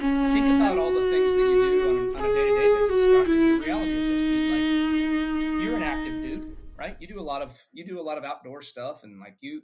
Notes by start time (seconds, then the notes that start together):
0.00 C#4
0.69 F#4
2.19 G#4
2.89 F#4
3.25 E4
3.60 D#4